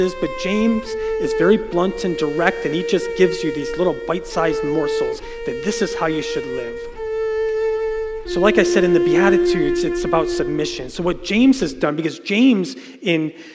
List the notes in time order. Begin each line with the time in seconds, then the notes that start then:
0.00 C5
0.84 A4
1.71 A#4
4.31 A4
5.21 A#4
6.95 A4
8.25 F4